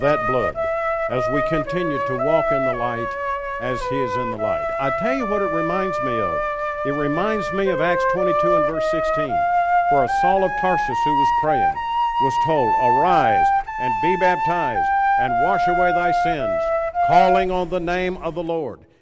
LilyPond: \new Staff \with { instrumentName = "flute" } { \time 4/4 \tempo 4 = 110 dis''4 e''4 dis''4 cis''4 | e''4 cis''2 b'4 | e''4. d''2~ d''8~ | d''2 c''4 d''4 |
dis''4 f''4. g''8 gis''4 | ais''4 g''8 ais''4. a''4 | g''4 a''2 g''4 | f''2 e''4 f''4 | }